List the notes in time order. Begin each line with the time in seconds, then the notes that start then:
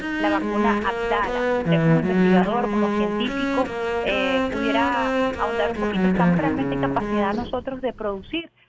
0.00 D#4
0.41 G#3
0.82 A#3
1.24 B3
1.65 E3
2.02 F#3
2.44 G#3
3.27 C#4
3.66 A#3
4.10 C4
4.53 C#4
4.93 C4
5.34 A#3
5.75 G#3
5.94 F#3
6.17 F3
6.37 D#3
6.58 C#3
6.98 G#3